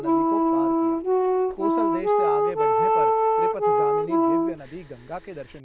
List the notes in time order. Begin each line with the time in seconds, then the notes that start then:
0.00 E4
1.01 F#4
1.56 E4
2.02 G#4
2.54 A4
3.56 G#4
4.05 E4